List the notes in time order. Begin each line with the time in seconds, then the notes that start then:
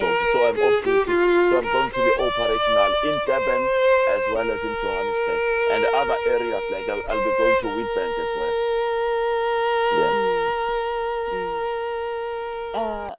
0.00 A#4
0.55 G#4
0.84 G4
1.07 F4
1.62 A#4
1.92 C5
2.18 D5
3.26 C5
4.35 A#4
7.10 C5
7.62 A#4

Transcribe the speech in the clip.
soapy. So I'm off duty. So I'm going to be operational in Durban as well as in Johannesburg and other areas. Like I'll, I'll be going to Wheatbank as well. Yes. Mm. Mm. Uh,